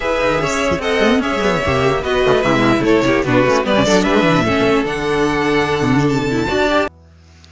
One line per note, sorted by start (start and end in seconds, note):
0.00 0.20 E4
0.00 0.81 G#4
0.00 0.41 B4
0.00 0.81 E5
0.20 0.40 D#4
0.41 0.78 C#4
0.41 0.81 C#5
0.78 1.18 C4
0.78 1.21 A4
0.78 1.21 D#5
0.78 1.21 F#5
1.19 1.39 C#4
1.19 1.61 G#4
1.19 2.00 C#5
1.19 2.03 E5
1.40 1.61 B3
1.65 2.04 A#3
1.65 2.03 G4
2.00 2.23 B3
2.00 2.44 F#4
2.00 2.82 B4
2.00 2.42 D#5
2.23 2.44 A3
2.42 2.80 G#3
2.42 3.25 E4
2.42 2.83 E5
2.80 3.00 A3
2.80 3.04 A4
2.80 3.24 C#5
3.06 3.23 A#3
3.06 3.25 G4
3.23 3.43 B3
3.23 3.46 D4
3.23 3.65 F#4
3.23 3.65 B4
3.45 3.65 A3
3.45 3.64 C#4
3.64 3.85 G3
3.64 3.74 B3
3.64 3.85 B4
3.64 4.02 D5
3.74 3.84 C#4
3.85 4.06 F#3
3.85 4.46 D4
3.85 4.03 A4
4.02 4.23 G3
4.02 4.43 B4
4.02 4.83 E5
4.23 4.43 E3
4.44 4.84 A3
4.44 4.84 C#4
4.44 6.47 A4
4.84 6.47 D3
4.84 6.26 D4
4.84 6.08 F#5
6.08 6.88 A5
6.30 6.47 E4
6.47 6.88 D4
6.47 6.67 F#4
6.47 6.88 D5
6.68 6.88 G4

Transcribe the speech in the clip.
você compreender a palavra de Deus para a sua vida. Amém, irmãos?